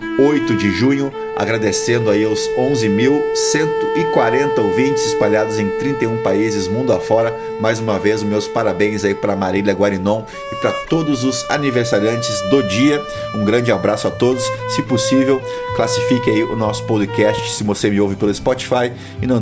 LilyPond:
\new Staff \with { instrumentName = "violin" } { \time 4/4 \tempo 4 = 109 e'2 a'2~ | a'1~ | a'1~ | a'1~ |
a'2~ a'8. cis''4 d''16~ | d''1~ | d''2 c''8 b'8 c''4 | b'2. ais'4 | }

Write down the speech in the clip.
8 de junho, agradecendo aí aos 11.140 ouvintes espalhados em 31 países mundo afora. Mais uma vez, meus parabéns aí para Marília Guarinon e para todos os aniversariantes do dia. Um grande abraço a todos. Se possível, classifique aí o nosso podcast se você me ouve pelo Spotify e não